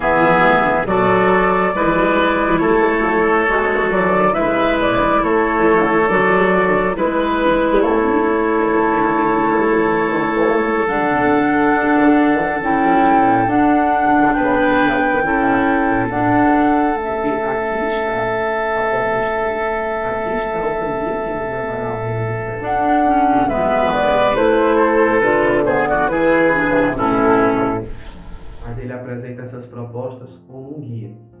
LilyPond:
<<
  \new Staff \with { instrumentName = "flute" } { \time 4/4 \tempo 4 = 69 e''4 d''2 cis''4~ | cis''8 d''8 e''8 d''8 cis''4 d''4 | b'4 cis''2.~ | cis''8 fis''2 g''4 fis''8~ |
fis''8 g''2 fis''4 e''8~ | e''1~ | e''2 fis''4 e''8 d''8 | c''4 b'8 c''16 d''16 b'4 a'4 | }
  \new Staff \with { instrumentName = "oboe" } { \time 4/4 gis'4 a'4 b'4 a'4~ | a'4 b'4 a'2 | b'4 a'2.~ | a'1~ |
a'8 b'4 a'2~ a'8~ | a'1~ | a'2. b'4~ | b'8 a'4 gis'16 fis'16 gis'4 e'4 | }
  \new Staff \with { instrumentName = "clarinet" } { \time 4/4 b4 fis'4 e'2 | fis'4 e'2 fis'4 | e'1~ | e'8 d'2 e'4 d'8~ |
d'4. e'4 d'4 cis'8~ | cis'1~ | cis'2 d'8 cis'8 b4 | e'4 f'8 b8 e'8 d'8 cis'4 | }
  \new Staff \with { instrumentName = "bassoon" } { \time 4/4 e4 fis4 gis4 a4 | gis8 fis8 gis4 a4 fis4 | gis4 a2.~ | a8 d4 d'4 cis'4 d'8~ |
d'8 b4 cis'4 d'4 a8~ | a1~ | a2 d'4 gis4 | a4 d4 e4 a,4 | }
>>